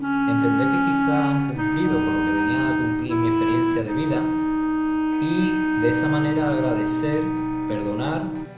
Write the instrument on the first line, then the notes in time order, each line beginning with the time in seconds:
clarinet
0.00 C#4
1.54 D#4
3.07 E4
3.84 D#4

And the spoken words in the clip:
entender que quizá han cumplido con lo que venía a cumplir mi experiencia de vida y de esa manera agradecer, perdonar